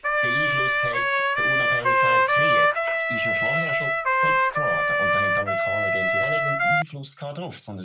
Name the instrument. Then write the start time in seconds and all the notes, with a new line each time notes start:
trumpet
0.03 D5
0.93 C#5
1.35 D5
1.84 C5
2.27 D5
2.74 E5
4.05 C5
4.54 D5
5.46 E5
6.59 F5